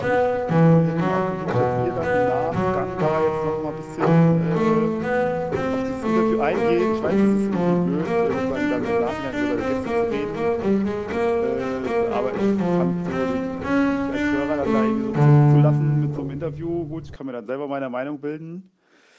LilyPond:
\new Staff \with { instrumentName = "double bass" } { \time 4/4 \tempo 4 = 119 b4 e4 fis4 b,4 | b4 fis4 dis2 | e4 a4 b4 c'4 | a4 ais8 a8 g4 f4 |
ais8 c'8 d'8 ais8 dis'8 d'8 c'8 ais8 | gis8 ais8 g8 gis8 ais4 c'8 ais8 | gis8 g8 f4 c'4 cis'4 | d'4 a4 d2 | }